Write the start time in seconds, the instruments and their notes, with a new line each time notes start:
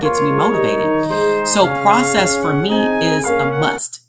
0.00 tuba A#3, trombone F4, horn A#4, trumpet C#5
0.28 tuba G#3
0.52 tuba G3, trombone D#4
0.80 tuba D#3
1.08 tuba G#3, horn G#4, trumpet C5
1.62 tuba C#3, trombone C#4, trumpet F5
2.17 tuba C#4
2.42 trumpet F#5
2.68 tuba C4, trombone D#4, trumpet G#5
3.24 tuba A#3, trombone C#4, trumpet F5
3.51 horn A#4, trumpet F#5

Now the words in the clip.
gets me motivated. So process for me is a must.